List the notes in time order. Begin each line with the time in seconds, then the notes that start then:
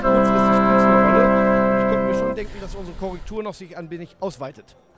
0.00 C3 G3 E4 C5